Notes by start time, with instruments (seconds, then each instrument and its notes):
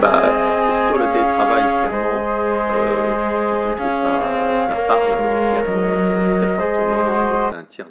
0.00 cello C4, trombone G#4, flute D#5 G#5
0.93 cello C#4, flute C#5 F5
1.89 cello G#3, flute C5 D#5
3.78 cello C#4, flute C#5 F5
4.21 cello C4
4.71 cello A#3, trombone A#4
5.17 cello G#3
5.64 cello F#3, flute D#5
6.58 cello G#3, trombone G#4, flute C5
7.06 trombone F#4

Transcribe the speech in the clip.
Bah, sur le télétravail, clairement, euh, disons que ça, ça parle clairement euh, très fortement à, à peu près un tiers